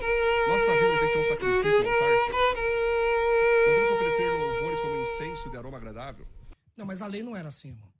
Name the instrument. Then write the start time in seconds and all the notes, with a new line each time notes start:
violin
0.00 A#4
1.41 F#4
1.62 G#4
1.84 A#4
2.32 B4
2.55 A#4